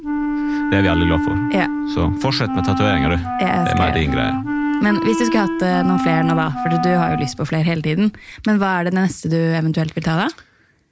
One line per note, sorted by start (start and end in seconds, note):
0.00 2.43 D4
2.43 3.21 C4
3.21 4.02 B3
4.04 4.43 C4
4.43 4.84 D4
4.85 5.66 E4
5.68 6.49 C4
6.51 7.32 B3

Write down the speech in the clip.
Det er vi alle glad for. Ja. Så fortsett med tatoveringer, du. Jeg det er mer din greie. Men hvis du skulle hatt eh, noen flere nå, da, for du har jo lyst på flere hele tiden, men hva er det neste du eventuelt vil ta, da?